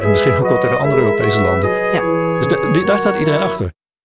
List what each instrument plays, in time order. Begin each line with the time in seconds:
0.00 tuba G#3, trombone G#4, horn B4, trumpet E5
0.41 tuba F#3, trombone F#4, trumpet D#5
0.81 tuba G#3, trombone E4, horn A#4, trumpet E5
1.20 trombone F#4, horn B4
1.62 tuba F#3, trombone G#4, trumpet D#5
1.98 tuba E3, trumpet C#5
2.42 tuba C#3
2.81 tuba F#3, trombone F#4, horn A#4
3.23 trombone E4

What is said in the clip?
en misschien ook wel tegen andere Europese landen. Ja. Dus de, daar staat iedereen achter.